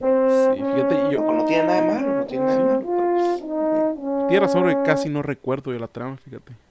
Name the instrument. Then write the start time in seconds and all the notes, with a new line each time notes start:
horn
0.01 C4
0.57 C#4
1.13 D#4
1.97 C#4
2.29 C4
2.83 F4
3.40 D#4
3.95 C#4